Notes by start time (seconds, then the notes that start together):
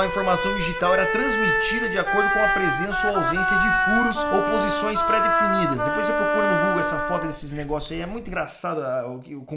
0.00 B4
0.83 A4
2.04 G4
2.90 F#4
3.13 E4
3.34 F#4
4.14 D4
4.93 E4
5.76 D4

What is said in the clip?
a informação digital era transmitida de acordo com a presença ou ausência de furos ou posições pré-definidas. Depois você procura no Google essa foto desses negócios aí, é muito engraçado ah, com